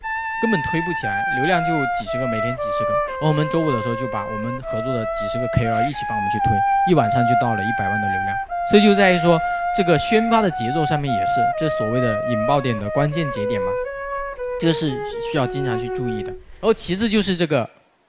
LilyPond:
\new Staff \with { instrumentName = "flute" } { \time 4/4 \tempo 4 = 117 a''2 g''4 f''4 | e''4 d''4 c''2~ | c''4 e''2 f''8 gis''8~ | gis''8 g''4 f''4 g''4.~ |
g''8 f''2.~ f''8~ | f''8 fis''4 f''4 dis''4.~ | dis''8 cis''8 dis''8 cis''8 b'4 cis''4 | b'8 ais'8 gis'8 ais'8 fis'2 | }